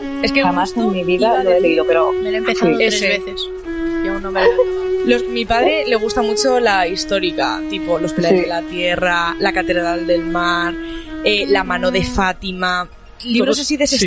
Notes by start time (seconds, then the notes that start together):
0.00 C#4
0.60 F#4
3.64 E4
4.22 F#4
5.47 G#4
6.67 D#4
9.25 E4
11.06 D#4
11.38 C#4
11.64 B3